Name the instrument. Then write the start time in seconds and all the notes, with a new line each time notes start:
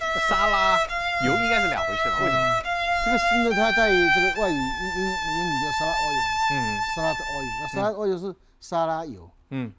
violin
0.00 E5
0.89 F5
1.76 E5
2.64 F5
3.50 G5
4.35 A5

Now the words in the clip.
沙拉油 应该是两回事嘛？为什么？嗯？这个是因为它在这个外语英英英语叫沙拉 oil 嘛，嗯。沙拉的 oil，那沙拉 oil 是沙拉油，嗯。